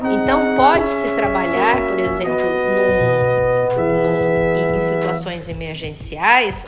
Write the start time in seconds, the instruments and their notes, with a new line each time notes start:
0.00 tuba C4, trombone D#4, horn G#4, trumpet F#5
0.74 tuba C#4, trombone C#4, trumpet E5
1.51 tuba A#3, horn F#4
2.23 trombone B3, tuba B3, trumpet D#5
2.99 tuba B2
3.72 tuba E3, horn G#4, trumpet E5